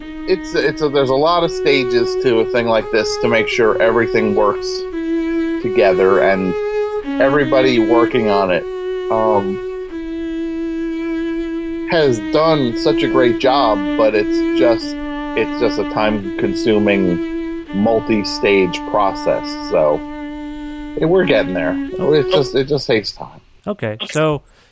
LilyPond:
\new Staff \with { instrumentName = "viola" } { \time 4/4 \tempo 4 = 85 dis'2 fis'2 | gis'4 fis'2 e'4 | fis'4 gis'4 cis'8 dis'8 e'8 gis'8 | fis'2 e'2~ |
e'4 dis'4 e'4 d'4 | e'4 d'2 e'4~ | e'4 d'2.~ | d'2 cis'4 fis'4 | }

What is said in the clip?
it's it's a, there's a lot of stages to a thing like this to make sure everything works together, and everybody working on it um, has done such a great job. But it's just it's just a time consuming multi-stage process. So we're getting there. Oh. It just it just takes time. Okay, so